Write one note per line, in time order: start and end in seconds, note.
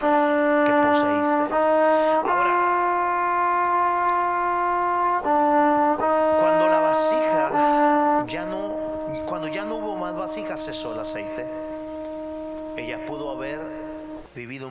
0.01 1.50 D4
1.50 2.25 D#4
2.27 5.23 F4
5.23 5.98 D4
6.00 7.50 D#4
7.52 8.24 D4
8.24 14.24 D#4